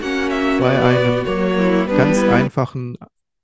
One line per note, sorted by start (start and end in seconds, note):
0.00 0.61 A#3
0.00 0.64 C#4
0.00 1.55 F#4
0.00 0.30 F#5
0.30 0.60 E5
0.61 1.23 B3
0.61 1.26 B3
0.61 1.23 D5
1.24 1.85 F#3
1.24 1.87 A#3
1.24 1.86 C#5
1.58 1.89 E4
1.85 2.47 G3
1.85 2.48 B3
1.85 2.15 D4
1.85 2.48 B4
2.15 2.46 E4